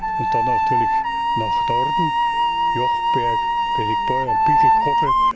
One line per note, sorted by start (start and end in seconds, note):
0.00 1.03 A5
1.03 4.25 A#5
4.26 4.79 A5
4.79 5.06 A#5
5.06 5.31 C6